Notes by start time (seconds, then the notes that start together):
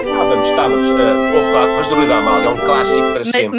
0.00 B3 D4 G4 D5
0.65 C4 E5
1.28 A3 A4
1.91 D4 F5
2.20 C4
2.55 G3 A#3 G4 E5
2.86 A3 C4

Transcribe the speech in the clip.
Estávamos, estávamos. Uh, o povo Clavas do Rio da Amália é um clássico para mas, sempre.